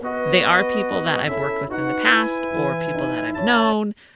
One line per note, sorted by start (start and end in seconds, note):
0.00 1.25 B3
0.00 1.28 F#4
0.00 1.27 B4
0.00 1.25 D#5
1.25 1.69 C#4
1.25 1.69 E4
1.25 1.68 A4
1.25 1.67 E5
1.69 2.09 D#4
1.69 2.09 F#4
1.69 3.34 B4
1.69 2.13 F#5
2.09 3.73 E4
2.09 2.51 E4
2.09 3.34 G#5
2.51 2.93 E3
2.93 3.35 D#4
3.34 3.73 C#4
3.34 3.73 C#5
3.34 3.73 A5